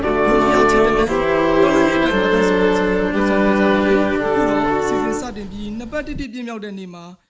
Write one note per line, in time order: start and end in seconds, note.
0.00 1.03 D3
0.00 1.07 A3
0.00 1.07 F#4
0.00 1.06 D5
1.06 2.10 E3
1.06 2.11 E4
1.06 2.08 G4
1.06 3.14 C5
2.08 3.13 F#3
2.08 5.21 D4
2.08 3.11 A4
3.11 4.14 G3
3.11 4.66 G4
3.11 4.18 B4
4.14 5.17 D3
4.21 5.24 A4
4.69 5.21 F#4